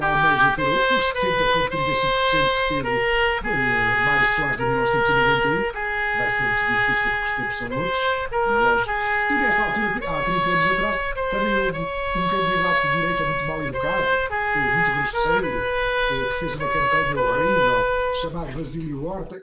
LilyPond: \new Staff \with { instrumentName = "oboe" } { \time 4/4 \tempo 4 = 105 g'4 c''4 b'4 c''4~ | c''4 ais'4 gis'2 | ais'2 gis'2~ | gis'4. c''4 ais'4 gis'8~ |
gis'4. cis''2 c''8~ | c''8 cis''2.~ cis''8 | c''4 gis'4. ais'8 b'4~ | b'4 cis''4 b'2 | }